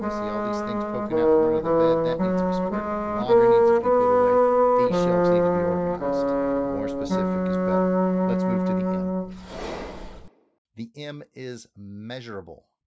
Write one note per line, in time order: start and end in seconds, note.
0.00 1.09 G#3
1.09 1.62 D#3
1.62 2.17 E3
2.17 2.70 F#3
2.70 3.25 G#3
3.26 3.81 A#3
3.82 4.89 B3
4.89 5.98 F3
5.99 7.08 C#3
7.09 9.27 F#3